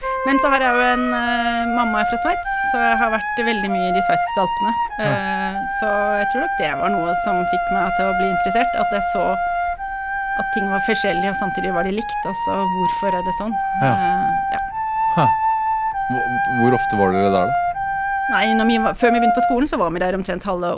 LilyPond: \new Staff \with { instrumentName = "flute" } { \time 4/4 \tempo 4 = 98 c''4 dis''4 f''2 | g''4 gis''4 f''4 ais''4 | gis''4 g''2 f''4~ | f''1 |
g''2.~ g''8 gis''8 | ais''2 g''2 | a''2 g''2 | f''4 g''2 f''4 | }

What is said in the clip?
Men så har jeg jo en mamma fra Sveits, så jeg har vært veldig mye i de sveitsiske alpene. Ja. så jeg tror nok det var noe som fikk meg til å bli interessert. At jeg så at ting var forskjellige, og samtidig var de likt. Altså hvorfor er det sånn? Ja. Uh, ja. Hæ. Hvor, ofte var dere der, da? Nei, når vi var, før vi begynte på skolen, så var vi der omtrent halve